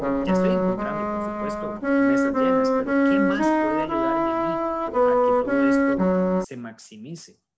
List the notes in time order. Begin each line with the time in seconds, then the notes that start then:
0.00 C#3
0.26 F#3
0.76 G#3
1.81 C#4
2.33 C4
2.85 C#4
3.38 D#4
3.88 E4
4.92 B3
5.45 C#4
5.98 F#3